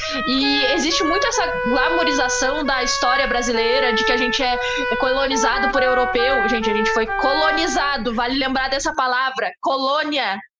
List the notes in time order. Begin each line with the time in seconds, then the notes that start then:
0.00 D#5
0.41 G#4
0.89 C#5
1.32 B4
2.64 C#5
3.53 A4
4.40 B4
5.30 A4
5.51 G4
5.73 F#4
6.16 G4
6.61 A4
7.06 G4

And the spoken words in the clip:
E existe muito essa glamorização da história brasileira, de que a gente é colonizado por europeu. Gente, a gente foi colonizado, vale lembrar dessa palavra, colônia